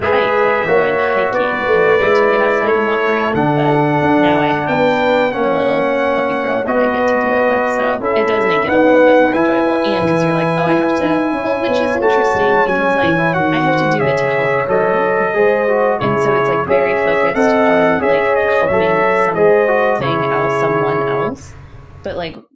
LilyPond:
<<
  \new Staff \with { instrumentName = "trumpet" } { \time 4/4 \tempo 4 = 90 e''2 d''2 | cis''4 fis''2 g''4 | fis''2 dis''2 | e''4 fis''4 gis''2~ |
gis''2 a''4 gis''4 | fis''4 e''4 dis''2 | cis''4 e''4 fis''4 e''8 dis''8 | e''4 dis''4 cis''2 | }
  \new Staff \with { instrumentName = "horn" } { \time 4/4 b'4 cis''4 b'2 | a'2. b'4 | cis''2 b'2 | a'4 b'2.~ |
b'4 cis''2.~ | cis''8 c''8 cis''2 c''4 | gis'4 cis''4 dis''4 cis''4~ | cis''4 c''4 gis'2 | }
  \new Staff \with { instrumentName = "trombone" } { \time 4/4 gis'4 fis'2 e'4~ | e'4 d'2. | cis'2 fis'2 | e'4 b4 e'2~ |
e'2 fis'4 cis'8. e'16 | fis'4 gis'4 a'4 gis'8 fis'8 | e'4 gis'4 a'4 gis'4 | a'4 gis'8 fis'8 e'2 | }
  \new Staff \with { instrumentName = "tuba" } { \time 4/4 gis4 ais4 b8 a8 gis4 | a4 d4 d'4 b4 | ais2 b2 | cis'4 dis'4 e'4 e4 |
e'8 dis'8 cis'8 b8 a8 gis8 fis8 e8 | dis4 cis4 fis4 gis4 | cis4 cis'4 c'4 cis'4 | fis4 gis4 cis2 | }
>>